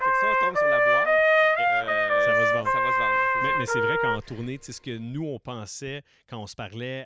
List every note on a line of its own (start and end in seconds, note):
0.00 0.53 C5
0.55 1.05 D5
1.05 1.56 D#5
1.56 1.82 F5
1.87 2.09 D#5
2.09 2.62 D5
2.65 3.67 C5
3.67 4.20 A#4